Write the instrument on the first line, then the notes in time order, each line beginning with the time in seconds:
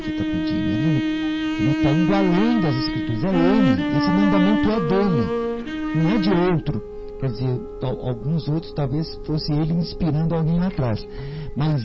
viola
0.00 D#4
3.31 C4
3.77 D4
4.71 A#3
5.65 D#4
6.59 G#4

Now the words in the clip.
que está pedindo, ele está indo além das escrituras, é ele, esse mandamento é dele, não é de outro. Quer dizer, alguns outros talvez fosse ele inspirando alguém lá atrás. Mas